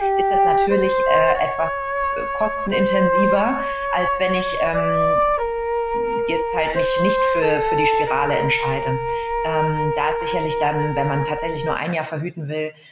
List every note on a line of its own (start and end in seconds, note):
0.00 0.67 G4
0.69 1.34 C5
1.34 2.69 C#5
2.71 3.36 C5
3.36 4.70 C#5
4.72 5.37 D5
5.37 6.72 A#4
6.74 7.41 C5
7.41 8.06 A4
8.06 11.76 A#4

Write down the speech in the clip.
ist das natürlich äh, etwas äh, kostenintensiver, als wenn ich ähm, jetzt halt mich nicht für, für die Spirale entscheide. Ähm, da ist sicherlich dann, wenn man tatsächlich nur ein Jahr verhüten will,